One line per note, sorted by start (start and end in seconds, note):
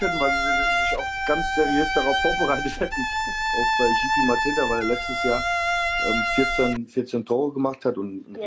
0.00 0.97 F5
0.98 2.90 G5
2.90 4.80 A5
4.80 6.74 F5